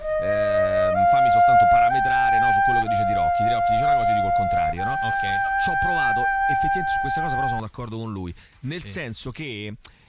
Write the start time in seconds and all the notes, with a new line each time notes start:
0.00 D#5
0.94 F5
1.88 G5
2.84 F5
4.75 G5